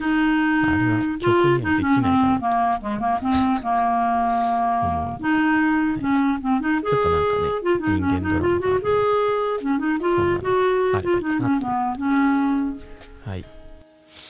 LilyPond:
\new Staff \with { instrumentName = "clarinet" } { \time 4/4 \tempo 4 = 150 dis'2. f'4 | dis'8 cis'8 c'4 ais4 gis8 ais8 | c'4 ais2.~ | ais4 dis'2 cis'4 |
c'8 dis'8 gis'2 f'8 dis'8 | cis'8 dis'8 f'8 fis'8 gis'2 | cis'8 dis'8 f'4 fis'4. f'8 | dis'8 cis'8 b4 cis'2 | }